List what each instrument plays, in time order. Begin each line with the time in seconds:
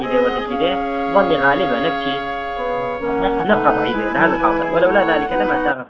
0.00 bassoon C4, clarinet G#4, oboe D#5, flute G#5
0.26 flute F#5
0.37 flute G#5
0.45 bassoon C#4, oboe C#5, flute F5
2.55 bassoon B3
2.99 bassoon A#3, clarinet C#4, flute F#5
3.45 bassoon A3, clarinet D#4, oboe B4
3.89 bassoon G#3, clarinet E4, flute G#5
4.15 bassoon F#3, oboe A4
4.37 bassoon E3, oboe B4
4.60 oboe G#4
4.83 bassoon A3, oboe C#5, flute F#5
5.27 bassoon B3, clarinet D#4, oboe B4
5.52 oboe F#4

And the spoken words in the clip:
إذا وردجي له ظني غالبا نكتي نقطع إذا لهذا الحال. ولولا ذلك لما ساق